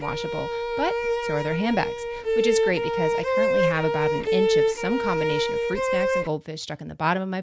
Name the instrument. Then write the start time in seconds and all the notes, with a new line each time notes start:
violin
0.00 A#4
2.23 A4
2.75 A#4
3.23 C5
3.73 A#4
4.25 A4
4.76 A#4
5.75 C5